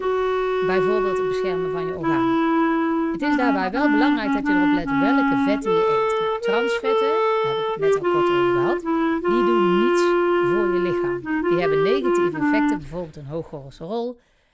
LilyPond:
\new Staff \with { instrumentName = "clarinet" } { \time 4/4 \tempo 4 = 150 fis'1~ | fis'4 e'2. | d'8 cis'8 b16 cis'16 d'4 cis'8 d'4 | cis'2 a'2 |
ais'4 a'2~ a'8 g'8 | f'2 e'4 f'4~ | f'1 | dis'8 f'8 g'4 f'8. dis'16 d'4 | }